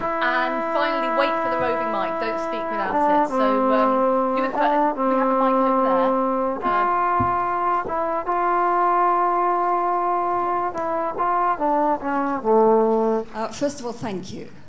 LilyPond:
\new Staff \with { instrumentName = "trombone" } { \time 4/4 \tempo 4 = 145 e'1~ | e'2. d'4 | c'2. d'4 | c'1 |
f'2. e'4 | f'1~ | f'2 e'4 f'4 | d'4 cis'4 a2 | }